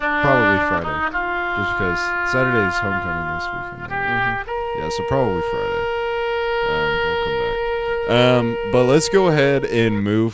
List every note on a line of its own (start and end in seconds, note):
0.00 0.81 D4
0.82 1.10 D#4
1.12 3.89 F4
3.89 4.44 G4
4.46 10.02 A#4